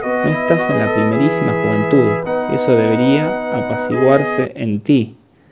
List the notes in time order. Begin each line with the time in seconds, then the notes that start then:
0.00 B3 F#4 B4 D#5
0.31 E4
0.58 F#4
0.70 G#4
0.85 A4
1.11 E3 G#4 E5
2.25 B3 D#4 F#5
3.91 G#4 D#5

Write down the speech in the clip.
no estás en la primerísima juventud, eso debería apaciguarse en ti.